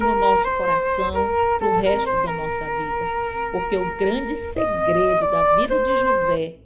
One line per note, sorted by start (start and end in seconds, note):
0.00 0.44 A#4
0.44 1.12 C5
1.14 1.59 A#4
1.60 1.82 A4
1.85 2.05 A#4
2.05 2.26 C5
2.26 4.54 A#4
4.55 5.21 D#5
5.21 5.67 D5
5.69 6.37 C5